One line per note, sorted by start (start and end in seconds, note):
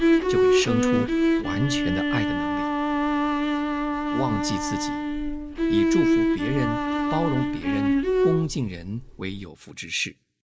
0.00 0.21 E4
0.21 0.63 F#4
0.65 1.06 B3
1.08 1.43 E4
1.43 5.54 D4
5.58 6.38 E4
6.38 7.61 D4
7.63 8.03 C#4
8.03 8.44 F#4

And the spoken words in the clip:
就会生出完全的爱的能力。忘记自己，以祝福别人、包容别人、恭敬人为有福之事，